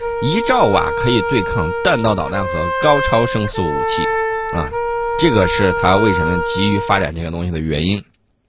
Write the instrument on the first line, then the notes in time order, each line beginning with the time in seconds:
oboe
0.00 A#4
2.32 C5
3.53 A4
4.71 A#4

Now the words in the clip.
一兆瓦可以对抗弹道导弹和高超声速武器啊。这个是它为什么急于发展这个东西的原因。